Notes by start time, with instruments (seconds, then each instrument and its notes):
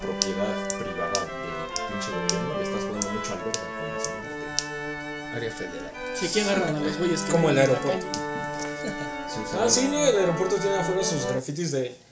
0.00 cello G3, trombone G4, oboe B4, violin D5
0.84 cello B3, oboe D5
1.25 cello C4, oboe C5, violin E5
1.49 cello B3
1.69 cello A3, trombone F4, violin F5
1.89 cello G3, trombone G4, violin E5
2.10 cello F3, trombone A4, violin D5
2.51 cello G3, trombone G4
2.93 cello G#3, trombone E4, oboe B4, violin E5
3.37 cello A3, oboe A4, violin C#5
4.21 cello D3, trombone D4, violin F#5
5.50 cello D4
5.69 cello C#4
5.92 cello B3, oboe B4, violin G5
6.31 cello A3, oboe F#4, violin F#5
6.75 cello G3, oboe B4, violin E5
7.59 cello A3, trombone C#4, oboe A4
8.01 cello D3, trombone D4, violin F#5
8.90 cello D4
9.09 cello C#4
9.29 cello B3, oboe B4
9.51 cello A3
9.71 cello G3, violin E5
9.93 cello E3
10.13 cello A3, trombone C#4, oboe A4
10.54 cello D3, trombone D4, violin F#5
10.76 cello E3
10.96 cello F#3, trombone A3, violin D5
11.20 cello G3, trombone B3